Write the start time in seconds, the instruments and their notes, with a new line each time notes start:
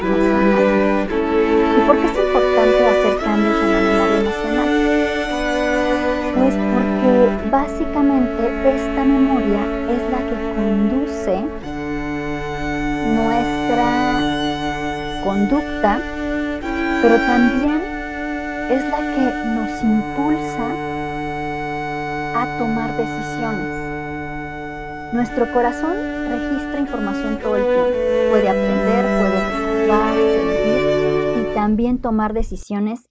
0.00 cello G3, viola E4, violin G4 B4
0.56 viola D4
1.08 cello A3, viola C#4, violin E4 A4
2.13 cello B3, viola F#4, violin B4 D5
3.18 cello C#4, viola E4, violin A4 E5
4.24 viola D4, cello D4, violin F#5
5.29 cello B3, violin B4
6.32 cello G3, violin E5
7.40 cello A3, viola C#4, violin A4
11.61 cello D3, viola D4, violin F#5
15.55 cello D4
16.60 cello C#4, viola E4, violin G5
17.66 viola D4, cello D4, violin F#5
19.79 cello D3
25.28 cello D4
26.87 cello C#4
27.41 cello B3, violin B4
27.93 cello A3
28.43 cello G3, violin E5
29.50 cello A3, viola C#4, violin A4
30.05 violin D5
30.55 cello D3, viola F#4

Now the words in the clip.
emocional. ¿Y por qué es importante hacer cambios en la memoria emocional? Pues porque básicamente esta memoria es la que conduce nuestra conducta, pero también es la que nos impulsa a tomar decisiones. Nuestro corazón registra información todo el tiempo. Puede aprender, puede recordar, sentir y también tomar decisiones